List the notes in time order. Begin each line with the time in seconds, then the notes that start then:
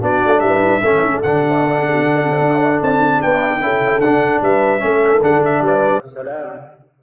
0.00 B3 D4 F#4 D5
0.25 A3
0.40 G3 B4 E5
0.81 A3 C#4 A4
1.22 D3 D4 F#5
2.40 D4
2.81 C4 A5
3.21 B3 B4 G5
3.61 C#4 E4 A4
4.00 D4 F#5
4.41 G3 B4 E5
4.79 A3 C#4 A4
5.21 D3 D4 F#5
5.44 E5
5.61 G3 B4 D5